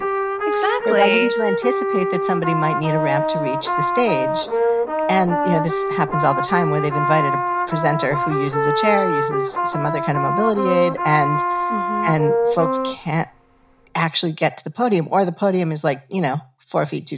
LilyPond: \new Staff \with { instrumentName = "trombone" } { \time 4/4 \tempo 4 = 148 g'4 gis'4 ais'2 | g'2 f'4 dis'4~ | dis'4 f'4 dis'4 ais4 | dis'4 d'4 g'4 f'4 |
g'4 f'2 e'4 | f'8 g'8 a'2 g'8 f'8 | e'4 f'4 c'4 f'4~ | f'2 ais4 c'4 | }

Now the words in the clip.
Exactly. Why didn't you anticipate that somebody might need a ramp to reach the stage? And, you know, this happens all the time where they've invited a presenter who uses a chair, uses some other kind of mobility aid, and, mm-hmm. and folks can't actually get to the podium, or the podium is like, you know, four feet too